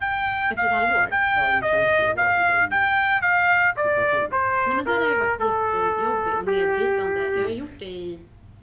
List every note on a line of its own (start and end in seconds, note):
0.00 0.54 G5
0.56 1.09 F5
1.11 1.61 G5
1.61 2.15 D#5
2.16 2.70 F5
2.70 3.21 G5
3.21 3.75 F5
3.76 4.30 D5
4.31 4.85 C5
4.85 5.39 A#4
5.39 6.46 A4
6.46 7.53 G4